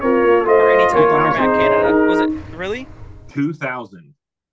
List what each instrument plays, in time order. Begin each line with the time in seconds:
0.00 tuba C4, horn F4, trombone A#4, trumpet C#5
0.23 tuba A#3
0.45 tuba A3, trombone F4, horn C5, trumpet D#5
0.92 tuba A#3, horn A#4, trumpet C#5
1.37 tuba C4, trombone D#4, horn G#4, trumpet C5
1.61 tuba C#4
1.83 tuba D#4, trumpet A#4